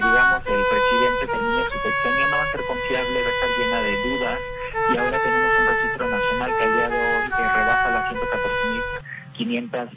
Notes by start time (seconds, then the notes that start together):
0.00 F#4
0.45 B4
1.27 A#4
1.70 C#5
2.56 B4
4.73 A4
4.96 G#4
5.12 A4
6.00 B4
6.46 A4
6.89 G#4
7.30 F#4
8.14 B4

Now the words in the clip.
digamos, el presidente termine su sexenio no va a ser confiable, va a estar llena de dudas, y ahora tenemos un registro nacional que al día de hoy eh, rebasa las 114.500